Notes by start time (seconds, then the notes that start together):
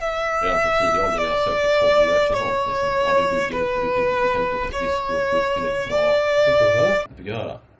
0.00 E5
1.18 D5
2.33 C#5
3.52 B4
4.72 C#5
5.90 D5